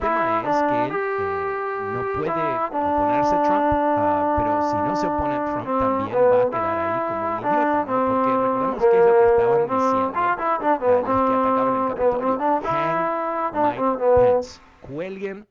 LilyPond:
\new Staff \with { instrumentName = "trombone" } { \time 4/4 \tempo 4 = 133 e'4 d'4 g'2~ | g'4 e'4 d'2~ | d'1~ | d'8 c'4 b4 e'4.~ |
e'8 d'4 c'2 ais8~ | ais4. c'4 f'8 e'8 d'8 | b8 c'2 b8 c'8 d'8 | e'2 d'8 c'8 b4 | }